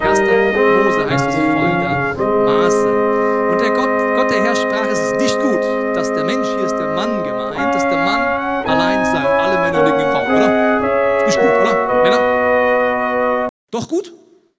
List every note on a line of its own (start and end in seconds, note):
0.00 0.53 G3
0.00 0.26 D#4
0.00 0.54 A#4
0.00 1.08 D#5
0.26 0.53 A#3
0.53 1.07 G#3
0.53 1.07 C4
0.53 9.18 G#4
1.07 1.32 C#3
1.07 2.14 C#4
1.07 2.18 F5
1.32 1.59 D#3
1.61 1.89 F3
1.89 2.16 C#3
2.14 7.56 G#3
2.14 7.55 C4
2.14 7.57 D#5
7.56 8.64 C#4
7.56 8.65 C#4
7.56 8.37 F5
8.37 8.65 F#5
8.65 9.19 C4
8.65 9.20 D#4
8.65 9.73 G#5
9.19 9.73 C#4
9.19 9.70 E4
9.19 10.29 C#5
9.70 10.26 A#3
9.70 10.24 C#4
9.70 10.81 F#5
10.26 10.80 C4
10.26 11.35 G#4
10.26 10.80 D#5
10.80 11.36 C#4
10.80 11.87 C#5
10.80 11.88 E5
11.35 11.90 A#3
11.35 13.49 F#4
11.87 13.49 B3
11.87 13.49 B4
11.87 13.49 D#5